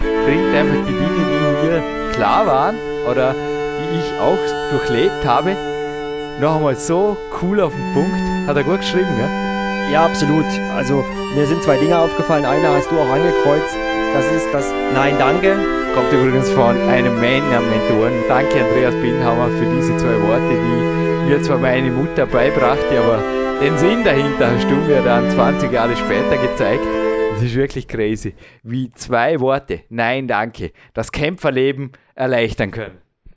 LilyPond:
<<
  \new Staff \with { instrumentName = "violin" } { \time 4/4 \tempo 4 = 70 a'4 d''4 e''4 fis''4~ | fis''1~ | fis''4 a''4 g''2~ | g''4 ais''4 a''4 g''4~ |
g''4 f''4 e''4 d''4 | e''8 d''8 c''4 b'2~ | b'2 c''8 d''8 e''4~ | e''4 d''4 e''8 d''8 c''4 | }
  \new Staff \with { instrumentName = "violin" } { \time 4/4 e'4 fis'4 a'2~ | a'1~ | a'2 b'2~ | b'8. c''16 d''4. c''8 b'4 |
c''4 g'4. a'8 b'4~ | b'4. a'4. gis'4~ | gis'2 a'4 g'4 | a'2 b'4. a'8 | }
  \new Staff \with { instrumentName = "viola" } { \time 4/4 cis'4 d'4. cis'8 d'4~ | d'1~ | d'1~ | d'4 g'4. fis'8 g'4 |
e'4 d'4 e'8 fis'8 g'8 f'8 | e'1~ | e'2.~ e'8 d'8 | c'4 d'4 b4 e'4 | }
  \new Staff \with { instrumentName = "cello" } { \time 4/4 a8 g8 fis8 d8 a4 d4~ | d1~ | d4 fis4 g2~ | g2 d'4 e'4 |
a4 b4 c'4 g4 | gis4 a4 e2~ | e2 a8 b8 c'8 b8 | a8 g8 fis4 gis4 a4 | }
>>